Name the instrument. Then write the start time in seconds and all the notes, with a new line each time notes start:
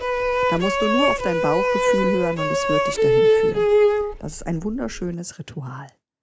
violin
0.00 B4
0.60 C#5
1.18 B4
2.36 C#5
2.96 A4
3.53 G#4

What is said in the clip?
Da musst du nur auf dein Bauchgefühl hören und es wird dich dahin führen. Das ist ein wunderschönes Ritual.